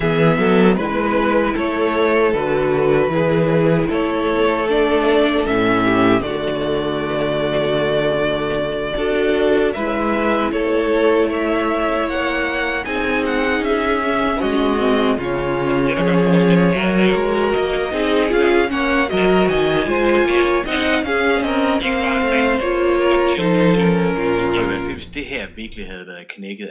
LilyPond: <<
  \new Staff \with { instrumentName = "violin" } { \time 4/4 \tempo 4 = 77 e''4 b'4 cis''4 b'4~ | b'4 cis''4 d''4 e''4 | d''1~ | d''8 e''4 cis''4 e''4 fis''8~ |
fis''8 gis''8 fis''8 e''4 dis''4 cis''8~ | cis''2~ cis''8 dis''4 f''8 | fis''8 dis''8 gis''4. fis''8 f''8 dis''8 | f''4 cis''4 c''8 ais'4. | }
  \new Staff \with { instrumentName = "violin" } { \time 4/4 gis'8 a'8 b'4 a'2 | gis'4 a'2~ a'8 g'8 | fis'2.~ fis'8 a'8~ | a'8 b'4 a'4 cis''4.~ |
cis''8 gis'2 fis'4 f'8~ | f'8 gis'4 ais'4. gis'4 | cis''8 ais'8 dis''8 c''8 cis''8 dis''8 gis'8 ais'8 | c''4. ais'8 a'4 f'4 | }
  \new Staff \with { instrumentName = "viola" } { \time 4/4 b4 e'2 fis'4 | e'2 d'4 cis'4 | a2.~ a8 fis'8~ | fis'8 e'2.~ e'8~ |
e'8 dis'4. cis'4 c'8 cis'8~ | cis'4. fis'4. dis'8 f'8 | cis'8 fis'4 f'4 dis'8 cis'4 | c'4 f'4 dis'8 cis'4. | }
  \new Staff \with { instrumentName = "cello" } { \time 4/4 e8 fis8 gis4 a4 d4 | e4 a2 a,4 | d2.~ d8 d'8~ | d'8 gis4 a2 ais8~ |
ais8 c'4 cis'4 gis4 cis8~ | cis8 f4 fis8 gis8 ais8 c'8 cis'8 | ais8 fis8 dis8 gis8 ais8 c'8 cis'8 c'8 | ais8 a8 ais4 f4 ais,4 | }
>>